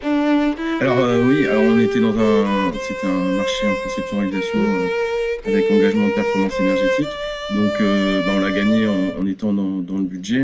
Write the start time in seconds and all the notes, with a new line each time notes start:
0.02 D4
0.57 E4
0.83 F#4
1.08 G4
2.18 A4
2.45 B4
2.72 C5
4.31 A#4
5.44 A4
5.94 A#4
6.50 C5
7.01 D5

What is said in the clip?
Alors euh, oui, alors on était dans un, c'était un marché en conception-réalisation mmh. euh, avec engagement de performance énergétique. Donc euh, bah, on l'a gagné en, étant dans, le budget.